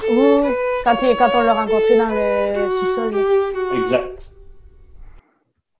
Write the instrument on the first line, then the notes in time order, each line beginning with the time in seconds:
violin
0.00 A4
0.43 B4
0.85 C#5
1.66 A4
2.09 B4
2.54 F#4
3.12 G4
3.54 F#4